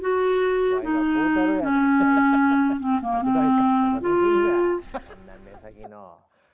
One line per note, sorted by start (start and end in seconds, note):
0.00 0.80 F#4
0.81 1.61 D#4
1.61 2.80 C#4
2.80 3.00 C4
3.01 3.21 A#3
3.21 4.00 C4
4.00 4.80 F4